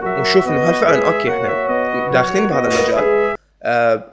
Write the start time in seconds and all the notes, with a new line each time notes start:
0.00 F#3 F#4 A#4 E5
0.42 B3 B4 D#5
0.86 G#3 G#4 E5
1.26 A#3 F#4 C#5 F#5
1.48 E5
1.67 B3 D#5
1.89 B4
2.10 F#3 C#5
2.33 A#4
2.50 B3 B4 D#5
2.73 A#3
2.95 G#3 G#4 E5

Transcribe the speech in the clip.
ونشوف إنه هل فعلا okay إحنا داخلين بهذا المجال. آه